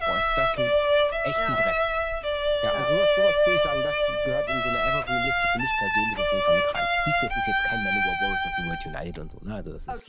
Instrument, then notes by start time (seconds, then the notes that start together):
violin
0.00 E5
0.56 D5
1.11 E5
2.23 D5
4.47 E5
5.06 F5
5.58 A5
6.17 D5
6.74 F5
7.29 G5